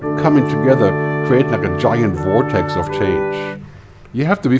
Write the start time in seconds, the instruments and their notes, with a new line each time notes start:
0.00 tuba D3, trombone A3, horn F#4, trumpet D5
2.15 trombone D4, trumpet A4
2.85 tuba G3, horn G4, trumpet B4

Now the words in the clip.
coming together, creating like a giant vortex of change. You have to be